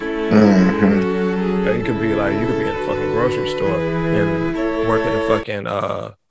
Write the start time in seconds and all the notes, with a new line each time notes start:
0.00 A3 C#4 E4 A4
0.46 G#3
0.91 F#3 F#4
1.38 G#4
1.80 C#3 E4 A4
2.72 D3 F#4 B4
3.63 E3 E4 G#4
4.54 A3 A4 C#5